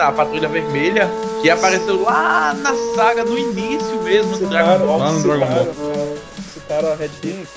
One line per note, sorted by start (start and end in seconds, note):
0.00 2.65 A3
2.65 3.53 A#3
3.54 4.40 A3
4.40 5.29 G3
5.29 5.73 C3
5.74 6.18 D3